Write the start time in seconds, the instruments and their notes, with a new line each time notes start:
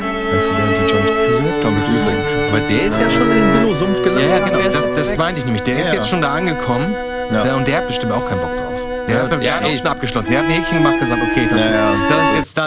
0.00 cello A3, viola C#4, violin A4 E5
1.44 cello D3, viola D4, violin F#5
2.93 cello C#3, viola E4, violin A#4 E5
3.66 cello B2, viola F#4, violin B4 D5
5.12 cello B3, viola D#4, violin F#5
10.23 viola E4, cello E4, violin G#5
10.98 cello D#4
11.70 cello C#4, violin C#5 A5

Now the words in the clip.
High Fidelity, John Cusack. John Cusack. Aber der ist ja, Ja. schon in den Billo-Sumpf gelandet. ja, Ja, genau. der Das, das meinte ich nämlich. Der Ja, ist jetzt schon da angekommen. Ja. Der, und der hat bestimmt auch keinen Bock drauf. Der, der ja, hat auch ey. schon abgeschlossen. Der hat ein Häkchen gemacht, gesagt, okay, das, Ja, ist, das, das ist jetzt, da,